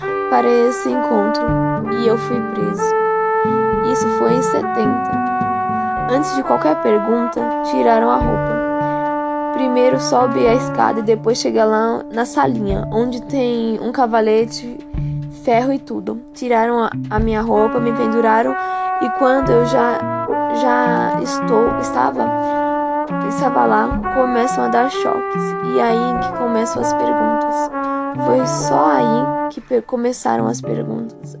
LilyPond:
\new Staff \with { instrumentName = "trombone" } { \time 4/4 \tempo 4 = 65 g'4 d'4 g'4 a'4~ | a'4 fis'2 e'4 | d'2. cis'4 | d'1~ |
d'2. cis'4 | fis'4 e'4 d'4 cis'4 | d'4 cis'4 fis'4 g'4 | fis'8 e'8 d'4 cis'8 d'16 e'16 d'4 | }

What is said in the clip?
para esse encontro, e eu fui preso. Isso foi em 70. Antes de qualquer pergunta, tiraram a roupa. Primeiro sobe a escada e depois chega lá na salinha, onde tem um cavalete, ferro e tudo. Tiraram a, minha roupa, me penduraram e quando eu já já estou estava estava lá, começam a dar choques e aí que começam as perguntas. Foi só aí que começaram as perguntas.